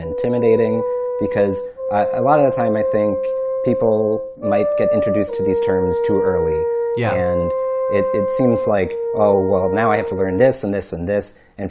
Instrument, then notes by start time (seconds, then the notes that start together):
horn
0.00 B4
1.76 C5
4.40 D5
5.28 A#4
7.03 C5
8.81 A#4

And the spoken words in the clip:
intimidating because uh, a lot of the time I think people might get introduced to these terms too early. Yeah. And it, it seems like, oh, well, now I have to learn this and this and this. And